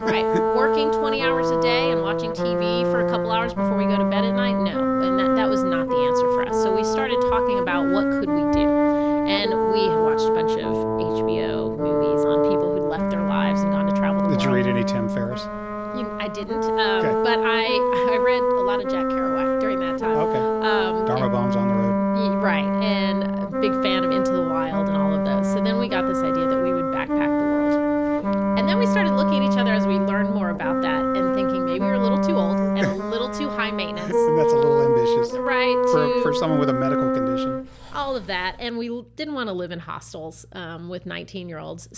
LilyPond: \new Staff \with { instrumentName = "bassoon" } { \time 4/4 \tempo 4 = 51 a4 e4 f4 g4 | c'4 b8 a8 b8 cis'8 d'4 | a4 a,4 d4 g4~ | g4 gis4 a4 b4 |
c'4 a4 g2 | c'4 g4 c'4 d'4 | g2 c'4 g4 | gis4 ais4 b4 c'4 | }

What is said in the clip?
right working 20 hours a day and watching tv for a couple hours before we go to bed at night no and that, that was not the answer for us so we started talking about what could we do and we had watched a bunch of hbo movies on people who'd left their lives and gone to travel the Did world Did you read any Tim Ferriss? You- i didn't um, Okay. but i i read a lot of jack kerouac during that time Okay. um, Dharma Bums on the road. Right. And a big fan of Into the Wild and all of those. So then we got this idea that we would backpack the world. And then we started looking at each other as we learned more about that and thinking maybe we were a little too old and a little too high maintenance. And that's a little ambitious Right. for, to for someone with a medical condition. all of that. And we didn't want to live in hostels um, with 19 year olds.